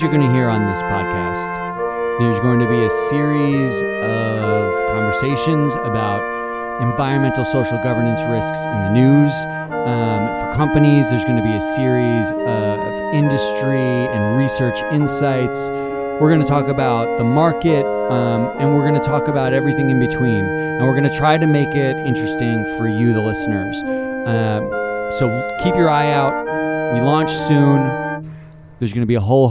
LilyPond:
<<
  \new Staff \with { instrumentName = "trumpet" } { \time 4/4 \tempo 4 = 68 c''2 d''2 | dis''4 f''4 d''2 | g''2. f''4 | g''2 ais''4 gis''4~ |
gis''4 f''2.~ | f''2 g''2~ | g''1 | f''2 g''2 | }
  \new Staff \with { instrumentName = "horn" } { \time 4/4 a'2 ais'2~ | ais'4 c''4 ais'2~ | ais'1~ | ais'2. c''4~ |
c''4 gis'2 ais'4 | c''4 ais'2.~ | ais'2. c''4~ | c''4 ais'2. | }
  \new Staff \with { instrumentName = "trombone" } { \time 4/4 f'1 | g'4 f'2. | dis'2. d'4 | dis'1~ |
dis'4 cis'2. | dis'4 d'4 dis'2~ | dis'1~ | dis'4 d'4 dis'4 d'4 | }
  \new Staff \with { instrumentName = "tuba" } { \time 4/4 f2 ais4 a4 | g4 a4 ais2 | dis'4 dis2 ais4 | dis'2 g4 gis4~ |
gis4 cis4 cis'8 c'8 ais4 | gis4 ais4 dis2~ | dis4 dis'4. d'8 c'8 ais8 | gis4 ais4 dis2 | }
>>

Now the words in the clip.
you're going to hear on this podcast. There's going to be a series of conversations about environmental, social governance risks in the news. Um, for companies, there's going to be a series of industry and research insights. We're going to talk about the market, um, and we're going to talk about everything in between. And we're going to try to make it interesting for you, the listeners. Um, so keep your eye out. We launch soon. There's going to be a whole